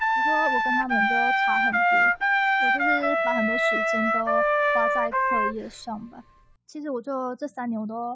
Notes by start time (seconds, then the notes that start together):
0.00 A5
0.89 G5
1.72 F5
2.20 G5
2.79 F5
3.01 E5
4.25 D5
5.12 C5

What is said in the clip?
不过我跟他们就差很多，我就是把很多时间都花在课业上吧。其实我就这三年我都